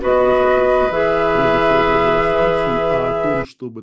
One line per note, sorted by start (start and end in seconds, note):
0.00 0.90 B3
0.00 0.89 F#4
0.00 3.45 B4
0.00 0.91 D#5
0.90 3.45 E3
0.90 3.45 G#4
0.90 3.45 E5